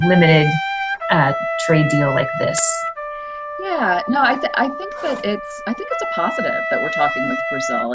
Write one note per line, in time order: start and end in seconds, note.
0.00 0.98 G5
1.00 2.95 E5
2.95 5.89 D5
5.89 7.86 E5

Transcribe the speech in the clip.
limited uh, trade deal like this. Yeah, no, I, th- I think that it's I think it's a positive that we're talking with Brazil.